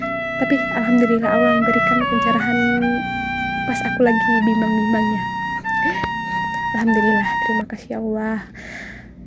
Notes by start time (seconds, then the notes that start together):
0.00 E5
1.22 D#5
1.61 E5
2.00 C#5
2.39 F#5
2.81 G5
4.04 A5
4.41 A#5
5.63 A5
5.93 A#5
6.86 A5
7.23 A#5